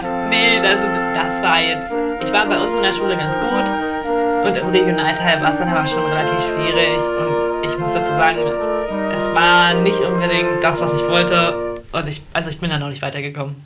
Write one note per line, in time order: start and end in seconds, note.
0.00 1.87 F3
0.00 1.89 C4
0.00 1.90 A4
0.00 2.96 F5
1.89 2.15 A#3
1.89 2.16 D4
1.89 5.65 A#4
2.16 2.43 C4
2.16 2.42 D#4
2.43 2.69 D4
2.43 3.25 F4
2.71 2.95 A#3
2.95 3.22 D#3
2.95 4.03 G5
3.25 3.50 F3
3.25 3.38 D#4
3.38 3.48 D4
3.48 3.77 G3
3.48 4.01 D#4
3.78 4.04 D#3
4.01 4.58 A#3
4.01 4.54 D4
4.01 4.57 F5
4.58 5.12 D#3
4.58 6.17 D#4
4.58 6.20 G5
5.13 5.39 D#4
5.41 5.65 D4
5.65 5.89 C4
5.65 6.72 C5
5.89 6.16 A#3
6.17 6.70 A3
6.17 8.85 F4
6.17 6.46 F5
6.47 6.72 D#5
6.71 7.78 A#3
6.71 7.77 A#4
6.71 7.50 D5
7.50 7.77 D#5
7.77 8.33 A3
7.77 8.30 C5
7.77 8.32 F5
8.33 8.57 A#3
8.33 10.19 A#4
8.33 8.85 D5
8.57 8.84 A3
8.85 9.37 G3
8.85 9.11 D#4
8.85 9.39 D#5
9.11 9.65 F4
9.37 9.64 F3
9.37 9.67 D5
9.66 10.23 D#3
9.66 10.20 G4
9.66 10.74 C5
10.19 10.75 F3
10.19 11.81 F4
10.19 10.70 A4
10.70 11.82 A#2
10.70 11.77 A#4
10.70 11.83 D5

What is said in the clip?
nee, also das war jetzt. Ich war bei uns in der Schule ganz gut. Und im Regionalteil war es dann aber schon relativ schwierig. Und ich muss dazu sagen, es war nicht unbedingt das, was ich wollte. Und ich, also ich bin dann noch nicht weitergekommen.